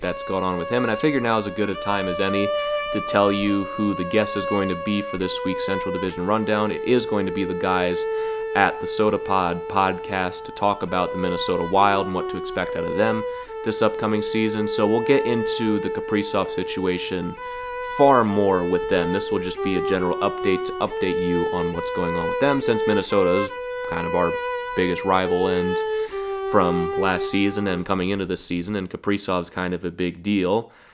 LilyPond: \new Staff \with { instrumentName = "violin" } { \time 4/4 \tempo 4 = 69 cis''2 d''2 | cis''2 b'4 a'4~ | a'1~ | a'8 b'4 fis'4 b'4 a'8~ |
a'1 | b'4 a'4. g'8 fis'4 | a'4 b'4 a'8 c''8 b'4~ | b'4 a'4 g'2 | }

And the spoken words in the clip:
that's going on with him. And I figure now is as good a time as any to tell you who the guest is going to be for this week's Central Division Rundown. It is going to be the guys at the Soda Pod podcast to talk about the Minnesota Wild and what to expect out of them this upcoming season. So we'll get into the Kaprizov situation far more with them. This will just be a general update to update you on what's going on with them since Minnesota is kind of our biggest rival and from last season and coming into this season, and Kaprizov's kind of a big deal.